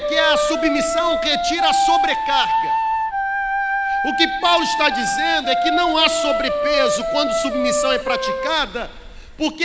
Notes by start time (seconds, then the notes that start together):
0.00 D5
0.51 E5
1.29 F5
1.57 G5
2.08 A5
3.10 G5
4.40 A5
4.89 G5
5.43 F5
5.96 E5
6.47 D5
6.99 E5
7.50 D5
8.04 C5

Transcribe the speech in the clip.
que a submissão retira a sobrecarga. O que Paulo está dizendo é que não há sobrepeso quando submissão é praticada, porque